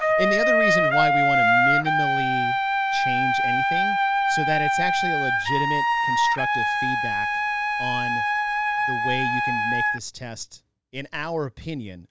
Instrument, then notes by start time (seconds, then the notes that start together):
trumpet
0.00 D#5
0.90 F5
1.85 G5
5.45 A#5
6.37 G#5